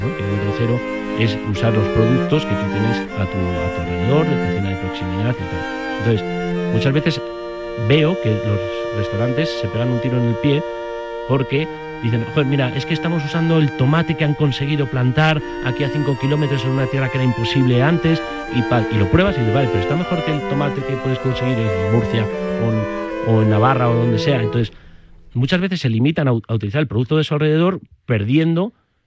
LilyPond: <<
  \new Staff \with { instrumentName = "violin" } { \time 4/4 \tempo 4 = 78 c''2 d''4 dis''8 g''8 | f''2. g''4 | f''8 dis''8 d''2.~ | d''2. g''4~ |
g''1 | ais''2 a''4 g''4~ | g''4 f''2 e''4~ | e''4 d''4 c''4 b'4 | }
  \new Staff \with { instrumentName = "violin" } { \time 4/4 g'4 dis'4 gis'4 ais'4 | c''4 a'4 ais'2 | a'4 ais'2.~ | ais'1~ |
ais'1~ | ais'4 c''2 d''4 | ais'4 a'4 d''8 b'8 c''4~ | c''4. b'4 a'4 gis'8 | }
  \new Staff \with { instrumentName = "viola" } { \time 4/4 dis'4 c'4 f'4 dis'8 d'8 | c'2 d'4 dis'4 | f'1~ | f'2. dis'4~ |
dis'1 | f'4 g'4. f'4 e'16 d'16 | e'4 f'4 g'2 | a'4. e'2~ e'8 | }
  \new Staff \with { instrumentName = "cello" } { \time 4/4 dis4 gis4 g8 f8 g4 | a4 f4 ais4 c'4 | f4 ais2.~ | ais2. dis4~ |
dis2. dis'4 | d'4 e'4 f'4 ais4 | a4 d'8 c'8 b8 g8 c'8 b8 | a8 g8 fis8 gis8 a4 e4 | }
>>